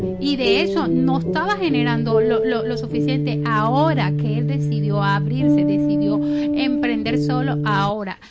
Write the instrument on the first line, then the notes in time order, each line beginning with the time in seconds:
tuba
0.00 F#3
0.43 G3
0.82 E3
1.26 F#3
1.67 D3
2.08 A3
2.89 D3
5.39 D4
7.05 D3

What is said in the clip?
Y de hecho no estaba generando lo, lo, lo suficiente. Ahora que él decidió abrirse, decidió emprender solo, ahora